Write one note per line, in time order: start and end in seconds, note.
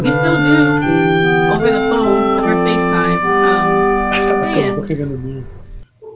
0.00 0.81 D3
0.00 1.20 D4
0.00 0.40 B4
0.00 0.81 F5
0.44 0.82 A4
0.81 1.59 E3
0.81 1.61 G4
0.81 1.59 G5
1.20 1.60 B3
1.59 1.99 A3
1.59 3.20 C4
1.59 3.21 A4
1.59 1.99 F5
2.02 2.43 G3
2.02 2.42 E5
2.42 3.23 F3
2.42 4.82 D5
3.20 4.83 G3
3.20 4.79 B3
3.20 4.81 G4